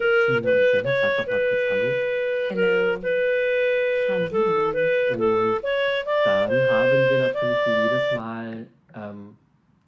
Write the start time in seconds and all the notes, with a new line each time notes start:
0.00 A#4
0.43 B4
0.84 C#5
1.26 B4
2.54 A#4
3.02 B4
4.31 A4
4.73 B4
5.18 A4
5.62 C#5
6.05 D5
6.48 C5
7.34 D5